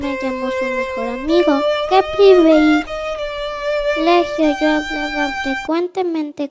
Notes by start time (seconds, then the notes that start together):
0.01 C5
1.28 D5
1.89 D#5
2.51 F5
2.87 D#5
3.17 D5
4.42 G5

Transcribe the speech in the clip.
me llamó su mejor amigo. ¡Qué privilegio! Yo hablaba frecuentemente